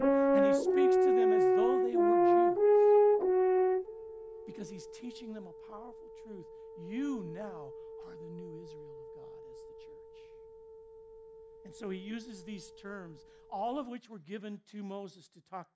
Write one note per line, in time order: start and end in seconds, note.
0.00 0.64 C#4
0.65 1.92 F#4
1.92 2.55 F4
2.55 3.20 G#4
3.21 3.84 F#4
3.84 13.84 A4